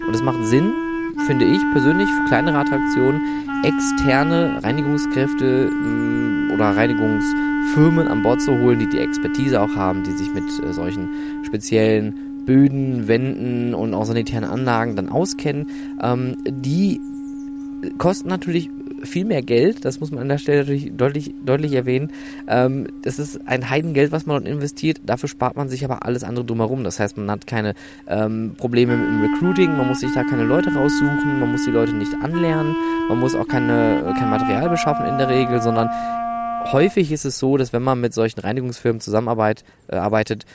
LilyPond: \new Staff \with { instrumentName = "clarinet" } { \time 4/4 \tempo 4 = 52 e'4 d'2 cis'4 | d'1~ | d'2 cis'2~ | cis'1~ |
cis'1~ | cis'1~ | cis'4 d'8 cis'8 d'2 | e'4 d'8 c'8 ais2 | }